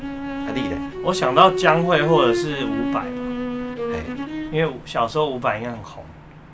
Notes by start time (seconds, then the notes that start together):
0.00 C#4
0.92 F#4
1.95 F4
2.49 C#4
3.00 B3
3.77 A#3
4.05 B3
4.15 C#4
4.26 D#4